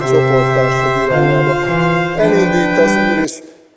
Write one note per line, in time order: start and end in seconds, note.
0.00 1.09 C3
0.00 1.09 G4
0.00 2.18 C5
0.00 1.09 E5
1.09 1.65 D3
1.09 2.16 F4
1.09 2.20 F5
1.66 2.20 E3
2.16 2.73 F3
2.16 3.25 D4
2.16 3.25 B4
2.16 3.25 G5
2.73 3.25 G3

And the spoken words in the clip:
csoporttársad irányába. Elindít az Úr, és